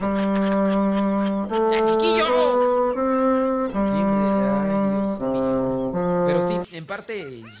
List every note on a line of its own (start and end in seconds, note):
0.00 1.48 G3
1.49 2.23 A3
2.25 2.94 B3
2.94 3.68 C4
3.73 5.18 G3
5.18 5.92 C3
5.92 6.65 F3